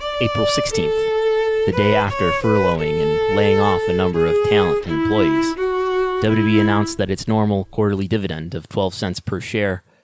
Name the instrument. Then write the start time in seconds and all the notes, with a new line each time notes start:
violin
0.00 D5
0.70 A4
1.72 B4
2.09 C#5
2.42 B4
2.77 A4
4.13 G#4
4.89 E4
5.57 F#4
6.28 E4